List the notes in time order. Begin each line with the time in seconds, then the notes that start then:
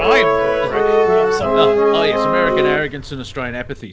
0.00 A3 E4 C#5
0.38 B4
0.71 G#3 F#4 A4 D#5
1.05 F#3 E5
1.23 F#5
1.40 G#3 C4 G#4 E5
1.75 C#4 D#5
2.10 C4
2.46 F#4